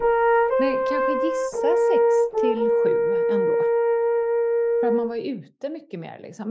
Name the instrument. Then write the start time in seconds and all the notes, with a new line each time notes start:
horn
0.00 A#4
0.49 C5
1.53 A#4
2.33 A4
2.56 A#4